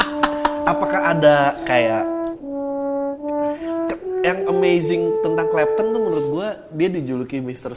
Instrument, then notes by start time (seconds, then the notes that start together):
horn
0.00 D4
1.56 E4
2.40 C#4
3.17 D4
3.57 E4
4.01 F#4
4.36 G4
4.81 A4